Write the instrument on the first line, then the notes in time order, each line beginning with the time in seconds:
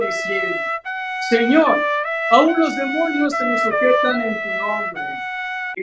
trumpet
0.00 E5
0.84 F#5
1.64 D5
2.04 E5
2.47 F#5
3.31 E5
3.71 D5
4.11 E5
4.95 F#5